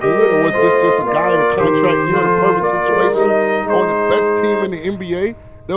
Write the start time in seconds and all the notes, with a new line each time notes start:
0.00 G3 G4 A#4 D#5
0.50 A3 F4 C5
1.02 A#3 A#4 D5
1.56 D#3 G4 C5
2.07 F3 F4 A4
2.60 A#3 A#4 D5
2.89 G#3
3.13 G3 D#4 D#5
3.64 G#3 G#4 C5